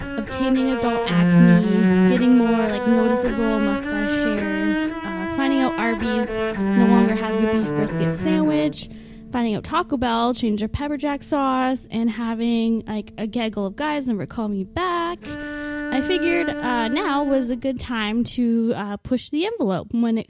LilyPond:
\new Staff \with { instrumentName = "cello" } { \time 4/4 \tempo 4 = 110 cis'8 c'8 ais4 f4 fis4 | ais4 b4 cis'4 d'4 | dis'4 e'2 b8 a8 | g4 a4 d8 e8 fis8 d8 |
a1~ | a1~ | a1 | d'1 | }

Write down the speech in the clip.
obtaining adult acne, getting more like noticeable mustache hairs, uh, finding out Arby's no longer has the beef brisket sandwich, finding out Taco Bell changed their pepper jack sauce, and having like a gaggle of guys never call me back. I figured uh, now was a good time to uh, push the envelope when it